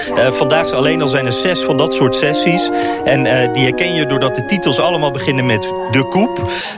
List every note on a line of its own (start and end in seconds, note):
0.00 0.73 D4
0.00 1.50 G4
0.06 0.79 B3
0.06 0.76 D5
0.76 1.50 C4
0.76 2.23 C4
0.76 2.22 D#5
1.50 2.24 G4
1.50 2.59 C5
2.23 2.96 D4
2.23 2.98 F4
2.23 2.95 F5
2.59 3.69 A#4
2.95 3.34 D#4
2.95 3.71 D#4
2.95 3.68 F#5
3.34 4.43 F#4
3.69 4.07 B3
3.69 4.44 D#5
3.69 5.15 G#5
4.07 4.42 G#3
4.42 5.15 C#4
4.42 5.16 F4
4.42 6.61 C#5
5.16 6.61 F#3
5.16 5.89 F#4
5.16 6.61 A#5
5.90 6.61 F4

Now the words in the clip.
Uh, vandaag alleen al zijn er zes van dat soort sessies. En uh, die herken je doordat de titels allemaal beginnen met de coup. Uh,